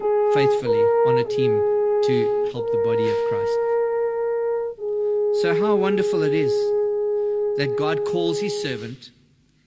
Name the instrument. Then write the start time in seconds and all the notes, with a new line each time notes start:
horn
0.00 G#4
0.65 A#4
1.24 G#4
2.55 A#4
4.78 G#4